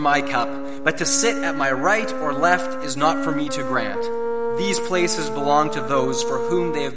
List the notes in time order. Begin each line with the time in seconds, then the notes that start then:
0.00 C#3
0.98 C#4
1.97 C4
2.94 C#4
3.46 C4
3.93 A#3
4.92 A3
5.91 A#3